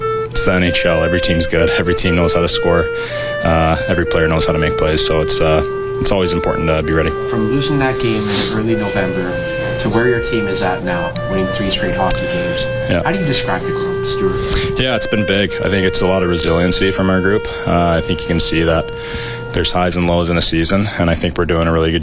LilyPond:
\new Staff \with { instrumentName = "clarinet" } { \time 4/4 \tempo 4 = 97 a'8 ais'8 c''4. ais'8 a'16 ais'16 a'8 | ais'4 d''4 c''8 ais'8 a'4 | g'2 a'4 g'4~ | g'2 b'4 c''4 |
ais'4. c''8 d''4 c''4~ | c''4 b'4 g'2 | c''4 ais'2.~ | ais'1 | }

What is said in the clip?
it's the NHL. Every team's good. Every team knows how to score. Uh, every player knows how to make plays. So it's uh, it's always important to be ready. From losing that game in early November to where your team is at now, winning three straight hockey games, Yeah. how do you describe the growth, Stuart? Yeah, it's been big. I think it's a lot of resiliency from our group. Uh, I think you can see that there's highs and lows in a season, and I think we're doing a really good